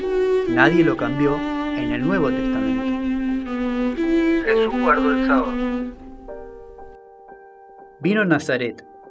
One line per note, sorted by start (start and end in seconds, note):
0.00 0.46 F#4
0.46 0.96 E4
0.99 1.99 D4
1.99 3.46 C4
3.46 3.95 B3
3.97 4.45 E4
4.45 4.69 A3
4.71 4.93 B3
4.93 5.43 C4
5.43 5.93 B3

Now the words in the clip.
Nadie lo cambió en el Nuevo Testamento. Jesús guardó el sábado. Vino a Nazaret,